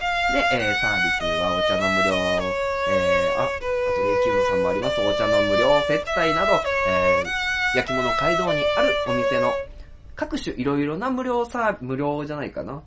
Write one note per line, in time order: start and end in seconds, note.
0.00 0.59 F5
0.59 1.20 F#5
1.20 1.80 D#5
1.80 2.10 E5
2.11 2.39 D#5
2.39 3.60 C#5
3.60 4.82 B4
4.82 6.03 D5
6.06 6.64 E5
6.64 7.24 C#5
7.24 7.85 F#5
7.87 8.46 E5
8.46 9.06 D5
9.06 9.67 C#5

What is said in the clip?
で、えーサービスはお茶の無料、えーあ、アトリエキューノさんもあります、お茶の無料接待など、えー焼き物街道にあるお店の各種いろいろな無料サービス無料じゃないかな？